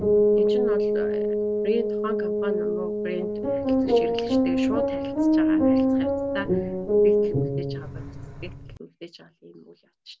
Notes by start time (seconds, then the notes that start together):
0.00 G#3
3.43 C#4
3.65 C4
3.88 A#3
4.29 C4
4.73 C#4
5.15 D#4
5.59 C4
6.02 C#4
6.48 F#3
6.87 G#3
7.34 C#3